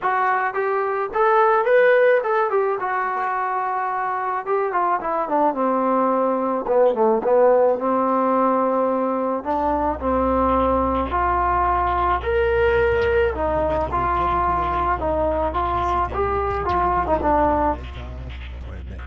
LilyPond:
\new Staff \with { instrumentName = "trombone" } { \time 4/4 \tempo 4 = 108 fis'4 g'4 a'4 b'4 | a'8 g'8 fis'2. | g'8 f'8 e'8 d'8 c'2 | b8 a8 b4 c'2~ |
c'4 d'4 c'2 | f'2 ais'2 | dis'4 f'2 dis'4 | f'4 g'4 f'8. dis'16 d'4 | }